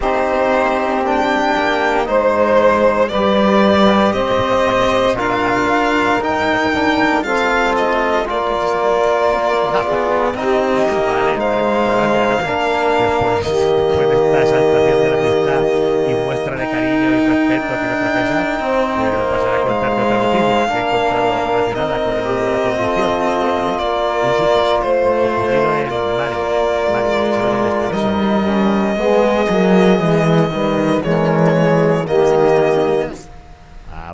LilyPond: <<
  \new Staff \with { instrumentName = "violin" } { \time 4/4 \tempo 4 = 58 c''4 g''4 c''4 d''4 | dis''4 f''4 g''4 f''8 dis''8 | d''2 dis''4 f''4~ | f''4 dis''2. |
g''2. f''4~ | f''4 dis''2 d''4 | c''4 d''2 dis''4~ | dis''2 cis''4 dis''4 | }
  \new Staff \with { instrumentName = "saxophone" } { \time 4/4 g'2 c''4 b'4 | c''4 ais'2 a'4 | ais'4. gis'8 g'4 c''4 | ais'4 g'2. |
ais'2 c''2 | ais'2 a'4 ais'4 | c''4 ais'2. | gis'4. b'8 ais'8 gis'8 g'4 | }
  \new Staff \with { instrumentName = "trombone" } { \time 4/4 dis'4 d'4 dis'4 g'4~ | g'4 f'4 dis'8 d'8 c'4 | f'2 dis'2 | d'4 ais2. |
dis'1 | d'4 dis'8 g'8 f'2~ | f'2. dis'8 cis'8 | b8 ais8 gis8 g8 gis4 ais4 | }
  \new Staff \with { instrumentName = "cello" } { \time 4/4 c'4. ais8 gis4 g4 | c'4 d'4 dis'4 f'4 | ais4. b8 c'8 ais8 gis4 | ais4 dis2. |
dis'4 d'4 c'8 ais8 gis4 | ais4 c'2 ais4 | a4 ais4 gis4 g4 | gis8 fis8 e8 dis8 e4 dis4 | }
>>